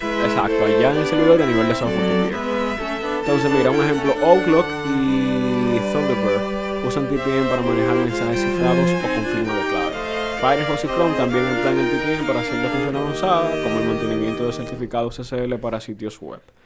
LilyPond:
<<
  \new Staff \with { instrumentName = "violin" } { \time 4/4 \tempo 4 = 130 e''4 c''4 d''4 e''4 | d''4 e''2 a''4 | g''8 fis''16 g''16 fis''2 d''4~ | d''2.~ d''8 e''8~ |
e''8 c''4 f''8 g''8 gis''4.~ | gis''8 g''4 f''2 dis''8~ | dis''8 f''4 g''4 f''4. | dis''1 | }
  \new Staff \with { instrumentName = "violin" } { \time 4/4 b'4 a'4 g'8 f'8 e'4 | a'4 b'4 a'2~ | a'2. b'4~ | b'2.~ b'8 c''8~ |
c''8 g'4 c''2~ c''8~ | c''8 ais'8 dis''4. d''4 c''8~ | c''8 ais'2. gis'8 | g'1 | }
  \new Staff \with { instrumentName = "viola" } { \time 4/4 e'2 d'4 c'4~ | c'4 b4 cis'8 d'8 e'8 d'8 | e'8 cis'8 d'2.~ | d'4 g'2.~ |
g'8 e'4 f'2 dis'8 | f'8 g'4 c''4 ais'4 g'8 | gis'8 g'8 f'4 dis'4 d'4 | ais1 | }
  \new Staff \with { instrumentName = "cello" } { \time 4/4 gis4 a4 b4 c'4 | fis4 gis4 a8 b8 cis'8 b8 | cis'8 a8 d'4 d4 g4~ | g2.~ g8 c'8~ |
c'4 ais8 gis8 g8 f4 c'8 | d'8 dis'4 a4 ais4 c'8~ | c'8 d'4 dis'4 ais4. | dis1 | }
>>